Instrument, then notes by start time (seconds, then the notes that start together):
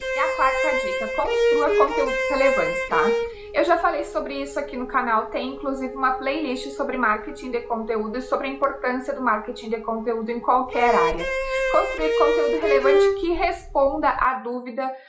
violin
0.00 C5
1.25 A#4
1.67 G#4
1.88 A#4
2.07 C5
2.90 A#4
3.32 G#4
10.72 A#4
11.19 C5
11.98 A#4
12.61 G#4
12.82 G4